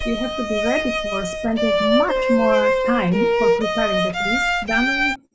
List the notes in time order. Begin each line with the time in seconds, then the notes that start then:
0.00 D#5
1.56 D5
2.07 C5
3.11 A#4
3.61 D#5
4.13 F5
4.67 G5